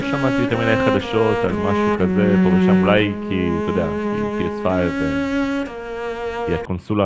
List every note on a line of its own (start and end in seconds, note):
0.00 0.49 C#4
0.54 1.00 C4
1.00 1.49 A#3
1.50 1.98 G#3
1.98 2.96 F#3
2.98 4.69 G#3
4.69 5.66 C#4
5.66 6.64 A#3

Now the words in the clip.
שמעתי יותר מדי חדשות על משהו כזה פה ושם, אולי כי, אתה יודע, כי PS5 היא הקונסולה